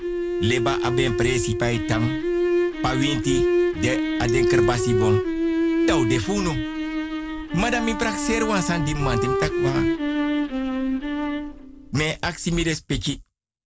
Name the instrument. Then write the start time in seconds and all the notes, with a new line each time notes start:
viola
0.00 F4
1.72 D#4
2.22 F4
2.73 D#4
3.23 F4
3.75 D#4
4.24 F4
4.75 F#4
5.24 E4
6.22 D#4
7.49 D4
8.99 G4
9.50 F4
9.72 E4
9.98 D4
10.49 C4
11.01 D4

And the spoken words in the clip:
leba aben presi paitang, pawinti de aden kerbasi bon, dau de. Madame mi praxeer wansan di mantem takwa. Me aksi mi respecti.